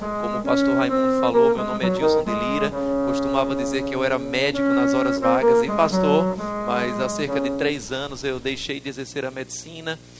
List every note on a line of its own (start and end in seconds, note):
0.00 0.43 G#3
0.43 0.88 C#4
0.88 1.32 C4
1.32 1.55 A#3
1.56 1.79 G#3
1.81 1.99 F#3
1.99 2.22 D#3
2.25 2.70 G#3
2.70 4.52 C#3
4.52 5.20 C#4
5.21 5.40 C4
5.40 5.63 A#3
5.67 5.90 G#3
5.90 6.36 F#3
6.37 7.25 G#3
7.25 7.70 C#3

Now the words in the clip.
Como o pastor Raimundo falou, meu nome é Dilson de Lira. Costumava dizer que eu era médico nas horas vagas e pastor, mas há cerca de três anos eu deixei de exercer a medicina